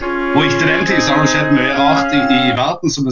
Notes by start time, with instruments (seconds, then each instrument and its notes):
0.00 bassoon C#4, clarinet F4, oboe G#4, flute C#5
0.84 bassoon C4, clarinet D#4, flute D#5
1.71 bassoon C#4, clarinet C#4, flute F5
2.15 clarinet C4